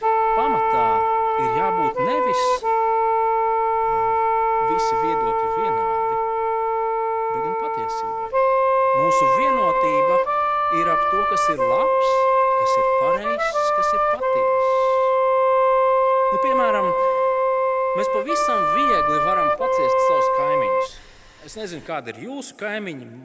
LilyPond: \new Staff \with { instrumentName = "saxophone" } { \time 4/4 \tempo 4 = 92 a'2. b'4 | a'1~ | a'1~ | a'8. c''2. d''16~ |
d''4.~ d''16 c''2~ c''16~ | c''16 d''16 e''16 d''4 c''2~ c''16~ | c''1 | d''2 c''2 | }